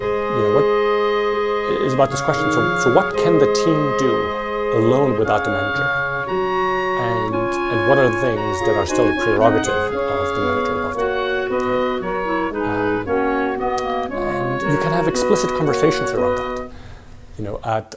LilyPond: <<
  \new Staff \with { instrumentName = "oboe" } { \time 4/4 \tempo 4 = 115 dis''1 | f''2 dis''2~ | dis''2 f''2 | ais''2 gis''2 |
ais''4 gis''4 fis''4 f''4~ | f''4 fis''4 dis''4 cis''4 | b'4 cis''4 dis''4 cis''4~ | cis''4 dis''4 fis''4 dis''4 | }
  \new Staff \with { instrumentName = "saxophone" } { \time 4/4 c''1 | cis''2 c''2~ | c''2 cis''2~ | cis''1~ |
cis''4 c''8 cis''8 dis''8 c''8 cis''4~ | cis''2 b'4 ais'4 | gis'4 fis'2 f'4 | ais'4 b'4 cis''4 b'4 | }
  \new Staff \with { instrumentName = "clarinet" } { \time 4/4 gis'1~ | gis'1~ | gis'1 | fis'2 f'2 |
fis'8 gis'8 fis'8 f'8 dis'8 gis'4.~ | gis'4 fis'2~ fis'8 e'8 | dis'4 cis'4 b8 ais8 gis4 | fis'1 | }
  \new Staff \with { instrumentName = "tuba" } { \time 4/4 gis1 | cis8 dis8 f8 fis8 gis2~ | gis2 cis'4 cis4 | fis2 cis'2 |
fis'8 f'8 dis'8 cis'8 c'8 gis8 cis'4 | b4 ais4 b4 fis4 | gis4 ais4 b4 cis'4 | fis4 b4 ais4 b4 | }
>>